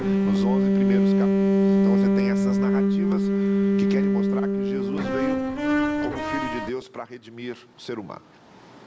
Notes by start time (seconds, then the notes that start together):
0.00 G3
5.03 C4
5.56 D4
6.14 D#4